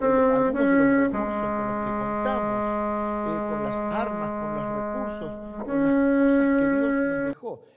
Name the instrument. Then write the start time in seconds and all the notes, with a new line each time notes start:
bassoon
0.00 C4
0.53 C#4
1.12 G#3
5.65 C#4